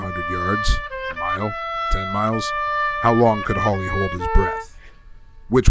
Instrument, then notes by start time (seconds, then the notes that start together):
oboe
0.00 D5
0.90 C5
1.15 D5
1.39 E5
2.31 D5
3.23 C#5
3.47 D5
3.72 C#5
4.19 A4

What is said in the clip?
hundred yards? A mile? Ten miles? How long could Hawley hold his breath? Which